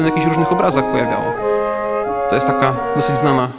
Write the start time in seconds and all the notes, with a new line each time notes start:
0.00 D#4 F#4 A#4 F#5
0.34 C#4 F4
0.68 C4 D#4 G#4 G#5
1.01 A#3 A#4
1.34 G#3 G#4 C5 D#5
2.03 C#4 C#5 F5
2.40 C4
2.73 A#3 A#4 F#5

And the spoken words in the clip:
na jakichś różnych obrazach pojawiało. To jest taka dosyć znana